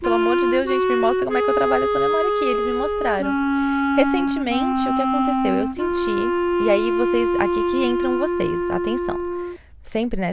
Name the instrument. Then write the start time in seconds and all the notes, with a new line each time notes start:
clarinet
0.01 F4
0.63 F#4
1.27 G#4
3.19 C#4
4.47 C4
5.76 F4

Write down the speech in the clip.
Pelo amor de Deus, gente, me mostra como é que eu trabalho essa memória aqui. Eles me mostraram. Recentemente, o que aconteceu? Eu senti, e aí vocês, aqui que entram vocês, atenção. Sempre, né?